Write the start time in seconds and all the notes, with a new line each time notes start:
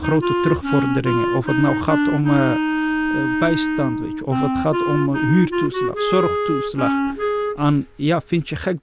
0.00 D#4
0.19 F4
0.60 C#4
1.02 F4
1.43 D#4
1.85 D4
2.22 D#4
4.27 C4
4.70 F4
5.10 D#4
5.49 F4
5.70 F#4
5.93 G#4
6.73 C#4
7.15 G#4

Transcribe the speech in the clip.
grote terugvorderingen. Of het nou gaat om... Uh, uh, bijstand, weet je. Of het gaat om uh, huurtoeslag, zorgtoeslag. En ja, vind je gek